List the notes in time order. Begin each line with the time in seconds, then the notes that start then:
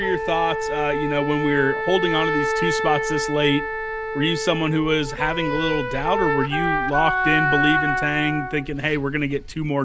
0.00 A4
5.18 B4
6.03 A4
6.51 G4
6.92 F#4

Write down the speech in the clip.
your thoughts? Uh, you know, when we were holding on to these two spots this late, were you someone who was having a little doubt, or were you locked in, believing Tang, thinking, "Hey, we're going to get two more